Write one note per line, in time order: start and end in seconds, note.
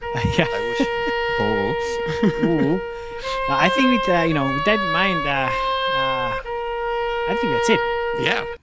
0.01 3.22 A#4
3.22 4.29 C5
4.29 5.34 C#5
5.34 6.41 C5
6.44 8.57 A#4